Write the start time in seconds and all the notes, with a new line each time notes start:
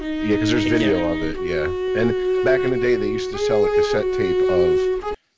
0.00 D#4
1.35 F#4
3.32 G#4
3.99 F#4
5.02 G#4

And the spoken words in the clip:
Yeah, because there's I video can't- of it. Yeah, and back in the day, they used to sell a cassette tape of.